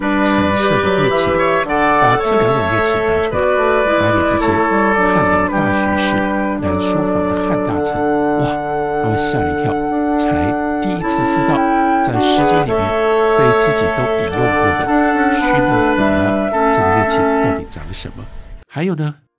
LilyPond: <<
  \new Staff \with { instrumentName = "flute" } { \time 4/4 \tempo 4 = 109 d''2 e''4 fis''4 | e''2 d''2 | cis''4 d''4 b'2 | d''2 fis''2~ |
fis''1 | a''4 g''4 fis''4 e''4~ | e''2 fis''2~ | fis''4 e''2. | }
  \new Staff \with { instrumentName = "oboe" } { \time 4/4 b'2~ b'8 cis''8 d''4 | cis''2 b'2 | a'2 g'2 | a'1~ |
a'1~ | a'2~ a'8 b'8 cis''4~ | cis''2 d''4 a'4 | b'2 a'2 | }
  \new Staff \with { instrumentName = "clarinet" } { \time 4/4 d'4 g'2 a'4~ | a'2 fis'4 e'4~ | e'4 d'2.~ | d'1~ |
d'1 | e'2 fis'8 gis'8 a'4~ | a'2. d'4~ | d'2 cis'8 b8 cis'4 | }
  \new Staff \with { instrumentName = "bassoon" } { \time 4/4 g4. fis8 e4 d4 | a2 b8 a8 gis4 | a8 g8 fis4 g2 | fis2 d2~ |
d2 d'2 | cis'2 d'4 a4~ | a2 d4 d'8 cis'8 | b8 a8 g4 a2 | }
>>